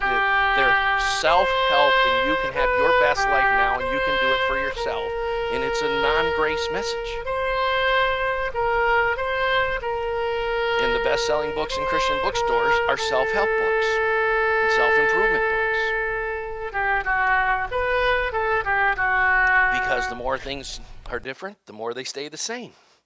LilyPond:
\new Staff \with { instrumentName = "oboe" } { \time 4/4 \tempo 4 = 95 g'2 c''2 | b'4 g'4 c''4. ais'8~ | ais'2.~ ais'8 c''8~ | c''4. ais'4 c''4 ais'8~ |
ais'2~ ais'8 c''4 ais'8~ | ais'8 a'2.~ a'8~ | a'2~ a'8 g'8 fis'4 | b'4 a'8 g'8 fis'2 | }